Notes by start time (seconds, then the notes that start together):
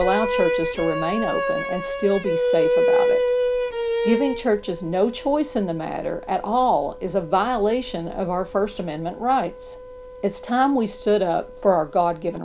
0.00 B4
0.76 C#5
2.24 B4
3.70 A#4
4.44 B4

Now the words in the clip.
allow churches to remain open and still be safe about it. Giving churches no choice in the matter at all is a violation of our First Amendment rights. It's time we stood up for our God given